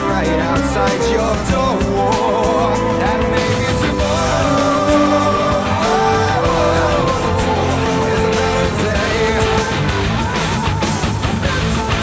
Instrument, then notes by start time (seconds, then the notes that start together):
bassoon
0.00 E4
0.25 D#4
0.46 C#4
0.74 B3
0.97 A#3
1.20 G#3
1.46 F#3
1.94 B3
4.34 C#4
4.83 D4
5.32 G#3
5.81 A3
6.28 E3
7.76 A3
8.70 G#3
9.18 A3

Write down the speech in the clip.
right outside your door. And maybe tomorrow